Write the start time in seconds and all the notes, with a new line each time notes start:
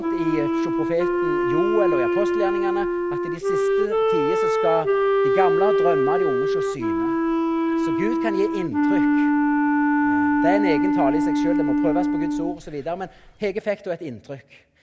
0.00 E4
0.96 F4
3.40 G4
3.88 A4
4.84 G4
6.78 E4
8.70 D4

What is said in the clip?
i profeten Joel og i apostelgjerningene at i de siste tider så skal de gamle ha drømmer, de unge se syne. Så Gud kan gi inntrykk. Eh, det er en egen tale i seg sjøl. Det må prøves på Guds ord osv. Men Hege fikk da et inntrykk.